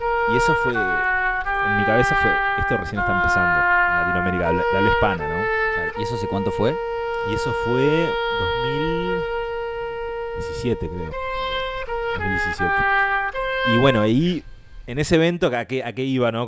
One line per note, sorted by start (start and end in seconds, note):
0.00 0.73 A#4
0.73 1.44 F#4
1.44 2.92 G4
2.95 4.43 F4
4.43 5.18 A#4
5.19 5.93 A4
5.94 11.11 A#4
11.11 11.85 C5
11.87 12.19 A#4
12.19 12.56 G#4
12.58 13.32 G4
13.33 14.07 C5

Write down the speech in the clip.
Y eso fue, en mi cabeza fue, esto recién está empezando en Latinoamérica, de habla hispana, ¿no? Claro. ¿Y eso hace cuánto fue? Y eso fue 2017, creo. Ok. 2017. Y bueno, ahí en ese evento, ¿a qué, a qué iba, no?